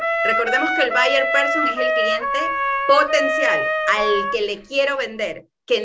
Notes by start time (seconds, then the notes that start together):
0.00 E5
0.45 F#5
0.89 E5
1.76 D#5
2.20 C#5
3.07 D#5
3.95 C#5